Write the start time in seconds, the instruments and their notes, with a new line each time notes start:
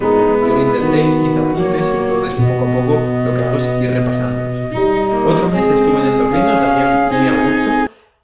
0.00 tuba G#3, viola B3, saxophone D#4, flute B4
0.37 saxophone E4
0.76 tuba D#3, saxophone F#4
1.55 tuba F#3, viola A#3, flute C#5
2.37 tuba B2, viola B3, flute D#5
4.71 tuba G3, saxophone D#4, viola D#4
5.12 viola A#3
5.51 tuba G#3, viola C4, saxophone G#4
6.30 tuba C#4, viola C#4, flute F5
7.09 tuba C4, viola D#4, flute G#5